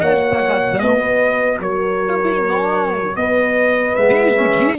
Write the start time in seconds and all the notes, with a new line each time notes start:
0.00 A#3 F#4 C#5 F#5
0.79 B3 B4 D#5
1.59 F#3 A#4 C#5
3.15 B3 B4 D#5
3.95 G#3 B3 E5
4.35 C#4